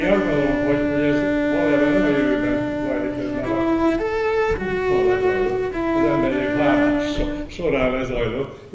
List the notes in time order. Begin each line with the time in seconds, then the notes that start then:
0.00 D4
3.44 E4
3.98 A4
4.56 F#4
5.73 E4
6.30 D4